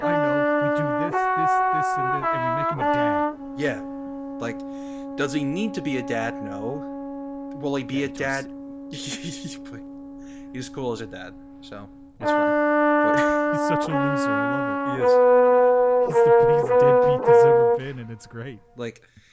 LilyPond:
\new Staff \with { instrumentName = "trombone" } { \time 4/4 \tempo 4 = 108 d'2 fis'2 | e'4 d'4 cis'2~ | cis'1~ | cis'1~ |
cis'1~ | cis'2 d'2~ | d'4 cis'2 b4~ | b4 ais4 b4 ais4 | }